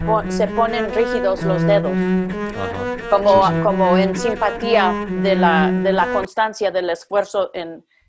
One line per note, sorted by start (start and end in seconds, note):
0.00 0.22 E3
0.23 0.46 F#3
0.47 0.69 G#3
0.69 0.89 A3
0.89 1.35 B3
1.40 1.83 E3
1.83 2.30 F#3
2.31 2.53 G#3
2.53 2.75 A#3
2.75 2.98 B3
2.99 3.22 A#3
3.23 3.44 G#3
3.44 3.68 E3
3.68 4.14 F#3
4.17 4.37 B3
4.37 4.60 A#3
4.61 5.06 G#3
5.06 5.99 F#3
6.00 6.23 B3